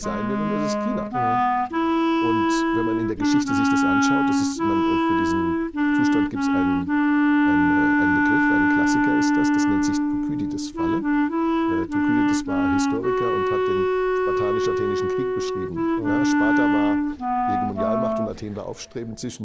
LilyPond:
\new Staff \with { instrumentName = "clarinet" } { \time 4/4 \tempo 4 = 105 gis2 b4 e'4~ | e'4. d'8 cis'2 | e'2 d'4 cis'4 | d'1~ |
d'2~ d'8. e'8 d'8 e'16~ | e'8. d'4 cis'4 fis'4~ fis'16~ | fis'2.~ fis'8 e'8 | d'2 b4 a4 | }